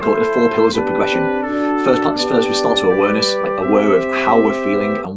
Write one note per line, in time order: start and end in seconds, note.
0.00 0.73 A3
0.00 0.74 E4
0.00 0.73 A4
0.00 0.72 C5
0.73 1.09 B3
0.73 2.89 D4
0.73 1.45 G4
0.73 1.42 B4
1.11 1.47 C4
1.42 2.17 D4
1.42 2.18 F#4
1.42 2.14 A4
2.17 2.87 B3
2.17 2.89 G4
2.17 3.61 D5
2.87 3.60 G3
2.87 5.05 G4
2.87 3.61 B4
3.61 4.72 C4
3.61 5.05 C5
3.61 5.05 E5
4.72 5.05 B3